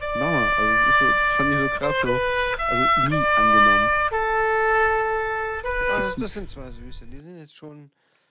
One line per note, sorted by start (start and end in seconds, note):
0.00 1.79 D5
1.81 2.05 C5
2.05 2.56 B4
2.58 3.09 E5
3.10 4.11 D5
4.11 5.63 A4
5.63 6.15 B4